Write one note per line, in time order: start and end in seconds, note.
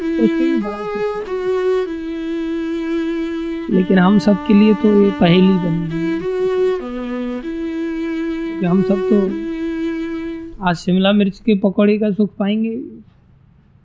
0.00 0.61 E4
0.61 1.23 G#4
1.26 1.85 F#4
1.85 3.71 E4
3.71 5.88 D4
5.90 6.20 E4
6.20 6.79 F#4
6.79 7.41 B3
7.43 8.65 E4
8.65 9.27 F#4
9.30 10.53 E4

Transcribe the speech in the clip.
उससे भी बड़ा सुख है। लेकिन हम सब के लिए तो ये पहेली बनी हुई है एक प्रकार से। क्योंकि हम सब तो आज शिमला मिर्च के पकौड़े का सुख पाएँगे,